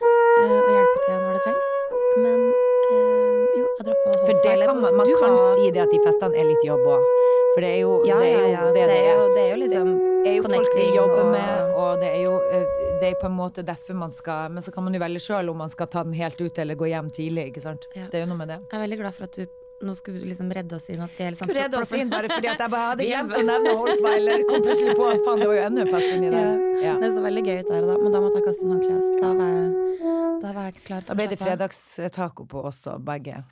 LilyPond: \new Staff \with { instrumentName = "horn" } { \time 4/4 \tempo 4 = 63 ais'8 b'8 cis''4 b'2 | cis''4 b'4 gis'8 ais'8 b'4 | ais'4 b'4 fis'4 b'4 | cis''2 b'2~ |
b'1~ | b'1~ | b'8 a'8 gis'2 fis'4~ | fis'4 gis'4 fis'4. e'8 | }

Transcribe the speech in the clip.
eh, og hjelper til når det trengs. Men eh, jo, jeg droppa For det seg, kan man, man kan var- si det at de festene er litt jobb òg. For det er jo ja, det, er jo ja. det det er jo, det er jo liksom Det er jo folk vi jobber og- med, og det er jo eh, det er på en måte derfor man skal Men så kan man jo velge sjøl om man skal ta den helt ut eller gå hjem tidlig, ikke sant. Ja. Det er jo noe med det. Jeg er veldig glad for at du nå skulle du liksom redde oss inn. At vi liksom Skulle redde oss inn bare fordi at jeg bare hadde glemt å nevne Holsweiler. Kom plutselig på at faen, det var jo enda en fest inni Ja. der. Ja. Det så veldig gøy ut der og da, men da måtte jeg kaste inn håndkleet. Da, var jeg- da var jeg klar for Da ble det fredagstaco på oss og begge.